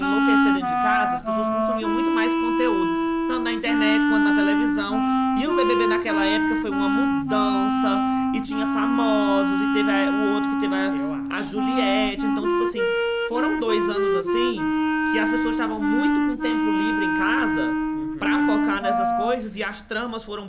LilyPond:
\new Staff \with { instrumentName = "clarinet" } { \time 4/4 \tempo 4 = 99 cis'4 b4 a4 e'4~ | e'2 d'2 | c'4 f'4 dis'4 cis'4 | c'2 cis'2~ |
cis'2. c'4 | cis'8 f'8 ais'4 dis'8 f'8 g'8 f'8 | dis'2 d'4 dis'4~ | dis'2 d'4 ais4 | }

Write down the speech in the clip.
enlouquecer dentro de casa, as pessoas consumiam muito mais conteúdo, tanto na internet quanto na televisão. E o BBB naquela época foi uma mudança, e tinha famosos, e teve a- o outro que teve a, a Juliette. Então, tipo assim, foram dois anos assim que as pessoas estavam muito com tempo livre em casa Uhum. pra focar nessas coisas e as tramas foram